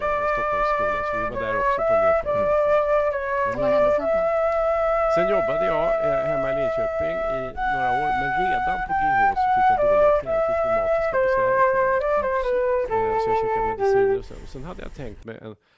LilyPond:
\new Staff \with { instrumentName = "flute" } { \time 4/4 \tempo 4 = 135 d''2. cis''4 | e''4 d''2 cis''4 | d''4 e''2.~ | e''1~ |
e''4 fis''2. | g''4 fis''4 d''4 e''4~ | e''4 c''2 d''8 c''8 | b'4 a'2 g'4 | }